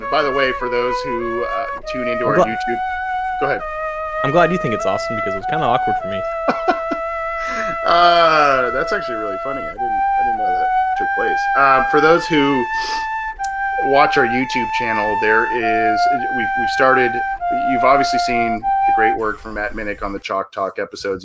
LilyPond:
\new Staff \with { instrumentName = "flute" } { \time 4/4 \tempo 4 = 100 cis''4 b'4 cis''4 dis''4 | fis''2 dis''2 | e''4 fis''4 e''2~ | e''1~ |
e''16 g''4 fis''4 g''4.~ g''16~ | g''16 a''2 g''4.~ g''16 | a''2 f''4 g''4~ | g''4 f''2 g''4 | }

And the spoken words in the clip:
And by the way, for those who uh, tune into I'm our glad, YouTube, go ahead. I'm glad you think it's awesome because it was kind of awkward for me. uh, that's actually really funny. I didn't I didn't know that took place. Um, for those who watch our YouTube channel, there is we've we've started. You've obviously seen the great work from Matt Minnick on the Chalk Talk episodes.